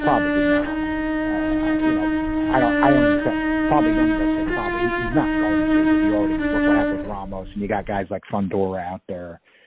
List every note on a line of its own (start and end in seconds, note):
0.00 0.64 D4
0.64 2.56 D#4
2.56 3.19 D4
3.19 4.47 D#4
4.49 5.11 F4
5.11 6.39 D#4
6.39 7.03 D4